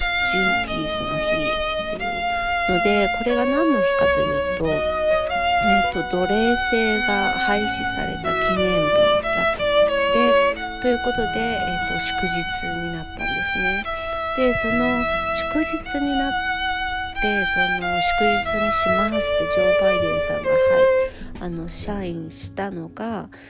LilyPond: \new Staff \with { instrumentName = "violin" } { \time 4/4 \tempo 4 = 91 f''4 dis''2 f''4~ | f''4 cis''2 dis''4 | f''4 fis''2.~ | fis''8 e''8 d''4 e''8 d''8 cis''4 |
fis''1 | g''4 e''2. | fis''2 g''4 f''4 | e''4 d''2 c''4 | }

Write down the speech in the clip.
ジューンティースの日っていうのでこれが何の日かというと,、えっと奴隷制が廃止された記念日だってということで、えっと祝日になったんですね。でその祝日になってその祝日にしますってジョー・バイデンさんが、はい、あの社員したのが